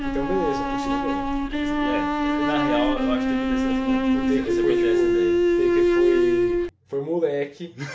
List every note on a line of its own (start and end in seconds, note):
0.00 1.48 C#4
1.52 2.96 D4
2.96 4.44 C4
4.46 6.69 F4